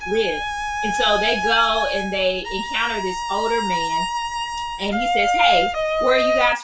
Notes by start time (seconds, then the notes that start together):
0.00 G#5
2.44 A#5
4.91 F5
5.73 D#5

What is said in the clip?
live. And so they go and they encounter this older man, and he says, Hey, where are you guys